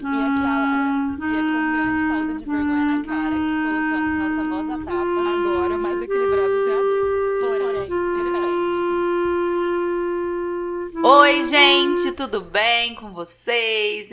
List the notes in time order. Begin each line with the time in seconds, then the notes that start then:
0.00 C#4
1.18 D#4
2.45 D4
3.04 D#4
4.87 F4
6.06 G4
7.87 F4
10.91 E4
11.53 F4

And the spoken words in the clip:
E aqui é a Laura. E é com grande falta de vergonha na cara que colocamos nossa voz à tapa. Agora mais equilibradas e adultas. Porém, Porém depende. Oi, gente, tudo bem com vocês?